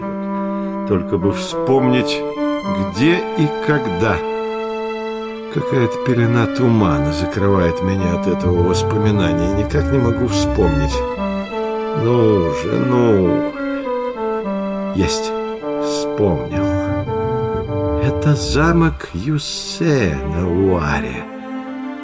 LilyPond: \new Staff \with { instrumentName = "bassoon" } { \time 4/4 \tempo 4 = 102 g2 fis8 e8 d4 | d'8 g8 a2.~ | a4. b4 cis'4 d'8~ | d'8 b4 g4 a4 d'8~ |
d'8 cis'4 d'8 cis'8 b8 g8 a8~ | a8 b4 cis'4 d'8 cis'8 b8 | a8 g4 a4 d4. | d'4 a4 d2 | }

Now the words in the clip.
Вот только бы вспомнить, где и когда. Какая-то пелена тумана закрывает меня от этого воспоминания. Никак не могу вспомнить. Ну же, ну... Есть. Вспомнил. Это замок Юссе на Луаре.